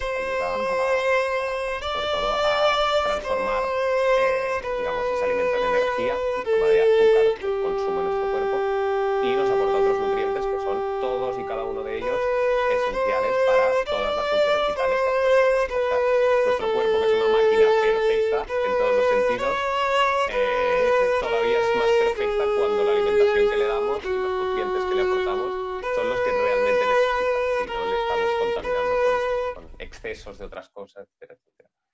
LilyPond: \new Staff \with { instrumentName = "violin" } { \time 4/4 \tempo 4 = 65 c''2 d''4. c''8~ | c''4 b'2 a'4 | g'1~ | g'4 b'4 c''4 d''4 |
c''4 b'4 a'2 | b'4 cis''4 b'4 ais'4 | gis'2 fis'2 | b'2 ais'4 b'4 | }